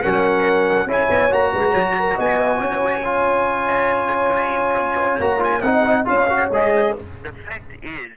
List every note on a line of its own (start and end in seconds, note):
0.00 0.86 F#3
0.00 0.88 C#4
0.00 0.86 A#4
0.00 0.88 F#5
0.86 1.07 C#4
0.86 1.30 E4
0.86 1.52 C#5
0.86 1.33 G#5
1.09 1.31 B3
1.30 1.53 A#3
1.30 3.02 F#4
1.30 2.19 A#5
1.53 1.74 G#3
1.53 1.71 B4
1.71 2.17 F#3
1.71 1.92 C#5
1.99 2.15 A#4
2.15 2.60 B3
2.15 2.59 D#5
2.15 5.21 G#5
2.60 5.19 C#4
2.60 5.63 C#5
3.04 5.20 F4
5.19 5.62 A#3
5.19 5.39 F#4
5.19 5.42 A#5
5.39 5.60 F4
5.39 5.61 G#5
5.61 6.05 C4
5.61 6.05 D#4
5.61 6.08 D#5
5.61 6.04 F#5
6.05 6.50 C#4
6.05 6.26 F4
6.05 6.96 C#5
6.05 6.50 F5
6.29 6.51 F#4
6.50 6.93 G#3
6.50 6.96 G#4
6.50 6.97 D#5